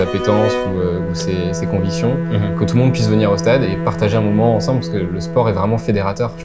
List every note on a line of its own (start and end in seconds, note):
0.00 0.75 B3
0.00 0.74 F#4
0.00 6.43 B4
0.00 0.75 D#5
0.74 6.43 E3
0.74 6.43 G#4
0.74 6.43 E5